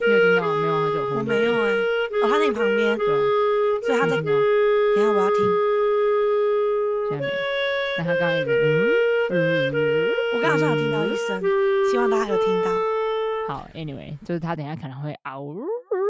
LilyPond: \new Staff \with { instrumentName = "clarinet" } { \time 4/4 \tempo 4 = 142 ais'4 gis'2 ais'4~ | ais'4 gis'4 ais'4 gis'4~ | gis'4 ais'4 gis'2~ | gis'1~ |
gis'4 cis''2 c''4 | ais'2 c''4 ais'4~ | ais'2. g'4~ | g'4 a'2. | }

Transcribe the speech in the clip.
你有听到？没有，它就有后面。我没有哎、欸，哦它在你旁边。对啊，所以它在。等一下我要听，现在没了。但他刚刚一直嗯嗯，我刚好像有听到一声，嗯、希望大家有听到。好，Anyway，就是他等一下可能会嗷呜